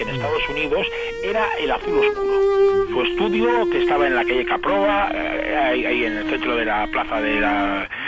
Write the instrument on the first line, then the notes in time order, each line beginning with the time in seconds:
viola
0.00 B4
0.73 A#4
1.81 G#4
2.15 G4
2.86 F4
4.65 D4
5.02 D#4
7.12 D4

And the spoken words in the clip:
en Estados Unidos, era el azul oscuro. Su estudio, que estaba en la calle Caprova, eh, ahí, ahí en el centro de la plaza de la